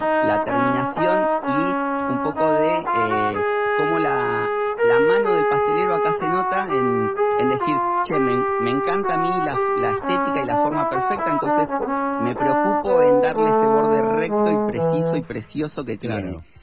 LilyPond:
\new Staff \with { instrumentName = "trombone" } { \time 4/4 \tempo 4 = 126 dis'4 cis'4 dis'4 cis'4~ | cis'4 dis'4 f'8 fis'8 gis'4~ | gis'2 ais'4 gis'4~ | gis'4 fis'4 g'4 gis'4 |
f'4 g'2 fis'4 | g'4 cis'4 d'8 e'8 fis'8 e'8 | d'8 cis'16 b16 cis'4 d'4 b4 | a2 gis4 e4 | }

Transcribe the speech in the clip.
la terminación y un poco de eh, cómo la, la mano del pastelero acá se nota en, en decir, che, me, me encanta a mí la, la estética y la forma perfecta, entonces me preocupo en darle ese borde recto y preciso y precioso que Claro. tiene.